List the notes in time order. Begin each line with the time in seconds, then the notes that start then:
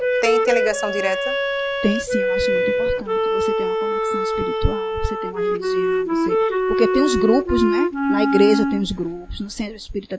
0.00 B4
0.23 A4
0.45 B4
0.71 C#5
2.07 B4
3.05 A4
5.34 G#4
5.59 F#4
6.05 E4
6.28 A4
6.50 F#4
7.44 F4
7.90 C#4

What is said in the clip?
tem, tem ligação direta? Tem sim, eu acho muito importante. Você tem uma conexão espiritual, você tem uma religião, você. Porque tem os grupos, né? Na igreja tem os grupos, no centro espírita